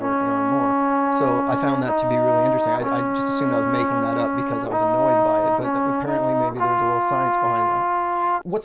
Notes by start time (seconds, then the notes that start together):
0.00 C#4
1.86 D#4
2.82 C#4
4.71 D#4
5.61 C#4
6.06 D#4
6.59 F4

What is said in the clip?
working on more. So I found that to be really interesting. I, I just assumed I was making that up because I was annoyed by it, but apparently maybe there's a little science behind that. What's